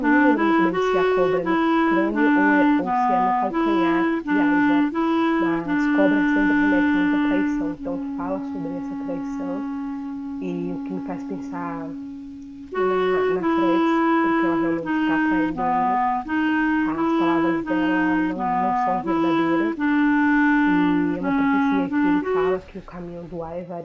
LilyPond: \new Staff \with { instrumentName = "clarinet" } { \time 4/4 \tempo 4 = 85 d'8 e'8 fis'4 e'4 d'4 | b4 e'4 d'4 e'4 | d'2. cis'4~ | cis'1~ |
cis'2 fis'4 e'4~ | e'4 dis'4 b4 dis'4 | e'4 dis'4 b4 e'4 | d'2 cis'4 d'8 fis'8 | }